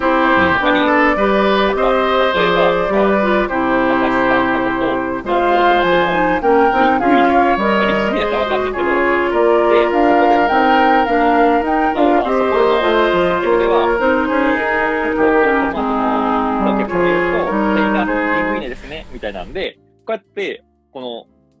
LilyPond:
<<
  \new Staff \with { instrumentName = "flute" } { \time 4/4 \tempo 4 = 103 c''4 d''2 dis''4 | d''2 c''2~ | c''4 f''4 gis''4 g''4 | f''4 dis''2 cis''4 |
d''4 f''4 g''4 f''4 | g''8 f''8 dis''2 cis''4 | c''4 ais'2 gis'4~ | gis'4 cis''2 c''4 | }
  \new Staff \with { instrumentName = "oboe" } { \time 4/4 g'4. a'8 b'4 c''4~ | c''4 b'4 g'2~ | g'4 c''2 ais'4 | gis'8 cis''4. c''4 gis'4 |
ais'1~ | ais'4 c''2~ c''8 ais'8~ | ais'8 gis'4. g'4 dis'4~ | dis'4 gis'4 ais'4 gis'4 | }
  \new Staff \with { instrumentName = "clarinet" } { \time 4/4 e'4 d'4 g'2 | gis'4 g'8 f'8 e'2~ | e'4 f'4. dis'8 cis'8 dis'8 | f'4 ais'4 gis'8 fis'8 f'4~ |
f'2 dis'4 d'4 | dis'8 f'8 g'4 f'2 | dis'2~ dis'8 cis'8 c'4~ | c'4 f'4 dis'2 | }
  \new Staff \with { instrumentName = "bassoon" } { \time 4/4 c'4 b4 g4 c'4 | f4 g4 c2~ | c4 gis4 f4 ais8 c'8 | cis'4 g4 gis4 cis4 |
ais4 d'4 c'4 ais4 | dis'8 d'8 c'8 ais8 a8 f8 ais4 | c'8 cis'8 dis'4 dis4 gis4~ | gis8 g8 f4 g4 gis4 | }
>>